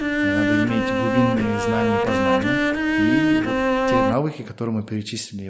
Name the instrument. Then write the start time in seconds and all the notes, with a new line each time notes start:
cello
0.00 D4
0.67 C4
1.40 A#3
2.07 C4
2.42 D4
2.74 D#4
3.44 C4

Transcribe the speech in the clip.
надо иметь глубинные знания и познания, и вот те навыки, которые мы перечислили.